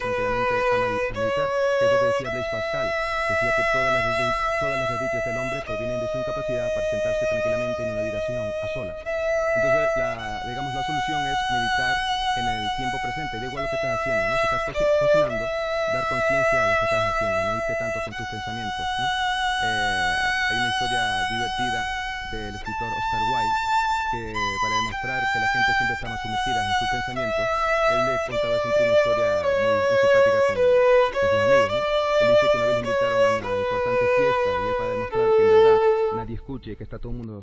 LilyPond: \new Staff \with { instrumentName = "violin" } { \time 4/4 \tempo 4 = 53 b'4 cis''4 e''2~ | e''4 dis''2. | e''4 fis''2. | e''4 d''8 e''2~ e''8 |
fis''1 | a''4. b''8 g''4 fis''4 | e''4 d''4 cis''4 b'8 cis''8 | d''4 cis''8 b'4. a'4 | }